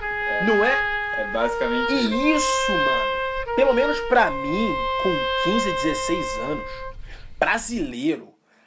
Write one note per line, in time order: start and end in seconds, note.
0.00 1.38 G#4
1.40 2.09 A#4
2.10 3.46 C5
3.46 4.15 A#4
4.16 6.92 C5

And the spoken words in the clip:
Não é? É basicamente isso. E isso, mano, pelo menos pra mim, com 15, 16 anos, brasileiro,